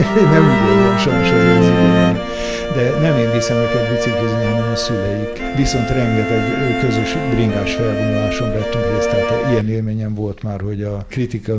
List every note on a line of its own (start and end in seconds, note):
0.00 1.07 G3
0.00 1.08 G4
0.00 1.09 A#4
0.00 1.07 E5
1.07 2.14 F3
1.07 2.14 C4
1.07 2.16 A4
1.07 1.60 F5
1.60 2.14 D#5
2.14 5.36 A#3
2.14 5.37 A#3
2.14 9.61 F4
2.14 5.35 D5
5.36 8.58 A3
5.36 8.56 C4
5.36 7.48 F5
7.48 8.55 D#5
8.56 9.61 A#3
8.56 9.61 D5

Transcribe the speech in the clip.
nem úgy érzem, sajnos azért az idő megy. De nem én viszem őket biciklizni, hanem a szüleik. Viszont rengeteg közös bringás felvonuláson vettünk részt, tehát ilyen élményem volt már, hogy a Critical